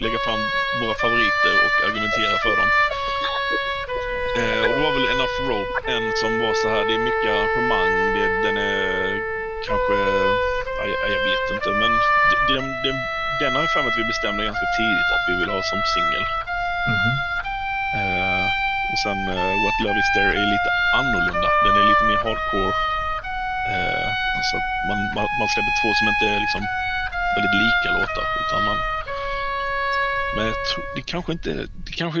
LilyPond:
\new Staff \with { instrumentName = "oboe" } { \time 4/4 \tempo 4 = 62 cis''4 d''4 e''8 d''8 cis''4 | b'2 a'2~ | a'2 b'4 c''4 | d''4 e''2 f''4 |
e''4 f''4 g''2 | a''8 g''8 f''4 d''4 dis''4 | fis''2 gis''4. fis''8 | f''4 dis''4 cis''2 | }